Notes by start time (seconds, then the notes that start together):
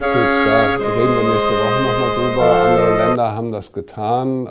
0.00 C#4 G#4 C#5 F5
0.78 G#3 C5 D#5
2.38 F3 A4 F5
2.76 D#5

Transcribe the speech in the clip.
Gut, da reden wir nächste Woche nochmal drüber. Andere Länder haben das getan.